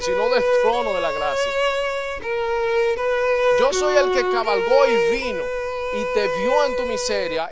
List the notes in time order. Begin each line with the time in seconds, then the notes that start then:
0.00 B4
0.72 C#5
2.22 A#4
2.96 B4
3.70 F#4
4.43 A#4
5.20 B4